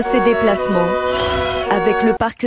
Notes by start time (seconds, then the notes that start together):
0.00 A#3 F#4 C#5 F#5
0.31 E5
0.54 B3 B4 D#5
1.10 E5
1.59 A#3 C#5 F#5